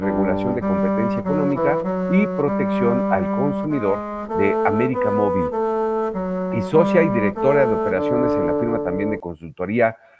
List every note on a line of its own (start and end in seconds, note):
0.00 0.60 G2
0.61 1.22 G3
1.24 1.54 F#3
1.54 1.83 E3
1.83 2.44 F#3
2.46 3.68 G3
3.68 4.28 G#3
4.28 4.89 A3
4.92 5.50 B3
5.50 6.12 A3
6.13 6.71 F#3
6.71 7.32 G3
7.34 7.94 A3
7.94 9.16 D3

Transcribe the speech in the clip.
regulación de competencia económica y protección al consumidor de América Móvil y socia y directora de operaciones en la firma también de consultoría